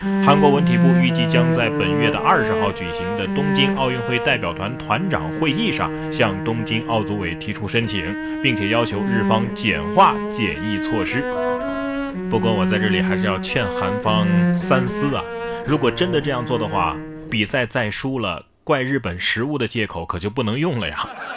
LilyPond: \new Staff \with { instrumentName = "cello" } { \time 4/4 \tempo 4 = 111 g4 f4 e4 d4 | a4 ais4 g4 ais4 | dis1~ | dis2~ dis8 dis'4.~ |
dis'8 g4 gis2 dis'8~ | dis'8 b4 cis'4 fis4.~ | fis4 b4 f4 fis8 gis8 | ais4 ais,4 dis2 | }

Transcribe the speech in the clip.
韩国文体部预计将在本月的二十号举行的东京奥运会代表团团长会议上向东京奥组委提出申请，并且要求日方简化检疫措施。不过，我在这里还是要劝韩方三思啊！如果真的这样做的话，比赛再输了，怪日本食物的借口可就不能用了呀。